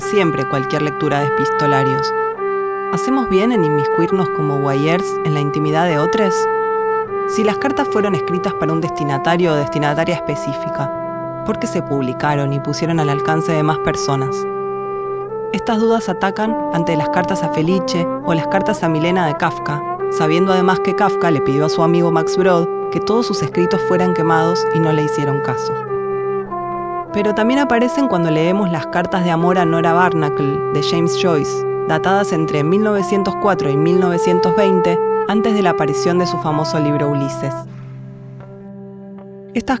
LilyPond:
\new Staff \with { instrumentName = "trombone" } { \time 4/4 \tempo 4 = 51 g'4 a'4 g'4 a'8 g'8~ | g'4 a'4 g'4. f'8 | e'2. g'4~ | g'4 a'4 d'4 c'8 d'8 |
e'8 f'8 g'2. | a'2 g'8 f'8 e'4~ | e'4 g'2. | f'8 g'8 a'4 g'8. f'16 e'4 | }